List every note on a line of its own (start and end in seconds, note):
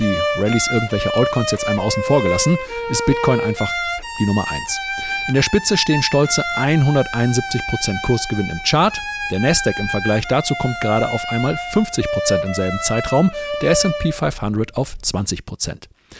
0.00 0.44 D5
0.45 0.89 F5
0.90 1.33 D5
1.33 1.55 D#5
1.58 1.78 D5
1.78 2.67 C5
2.67 3.56 A#4
3.56 4.00 F5
4.02 4.67 A#5
4.67 5.34 G5
5.34 6.23 A5
6.24 6.66 F5
6.66 8.88 G5
8.89 9.33 G#5
9.33 10.22 G5
10.23 12.00 F5
12.00 12.44 D5
12.46 13.33 E5
13.33 14.21 D5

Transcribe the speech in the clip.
die Rallyes irgendwelcher Altcoins jetzt einmal außen vor gelassen, ist Bitcoin einfach die Nummer 1. In der Spitze stehen stolze 171% Kursgewinn im Chart. Der Nasdaq im Vergleich dazu kommt gerade auf einmal 50% im selben Zeitraum, der SP 500 auf 20%.